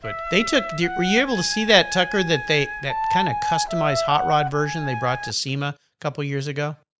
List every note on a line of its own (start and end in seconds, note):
0.02 0.81 E5
0.81 1.21 F#5
1.23 2.86 G#5
2.87 3.26 A5
3.26 3.67 G#5
3.68 4.08 E5
4.08 4.48 F#5
4.52 5.30 G#5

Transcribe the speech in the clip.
But they took. Were you able to see that Tucker that they that kind of customized hot rod version they brought to SEMA a couple years ago?